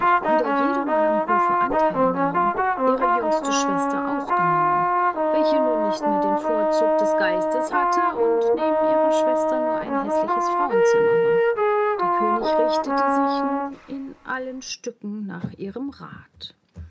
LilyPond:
\new Staff \with { instrumentName = "trombone" } { \time 4/4 \tempo 4 = 140 f'8 dis'8 cis'4 dis'4 f'4 | dis'8 c'8 cis'8 f'8 fis'8 c'8 f'8 dis'8 | cis'2 f'2 | dis'2 d'4 dis'4~ |
dis'2 f'4 ais4 | dis'2. cis'8 dis'8 | f'4 ais'2 gis'4 | f'4 dis'4 cis'2 | }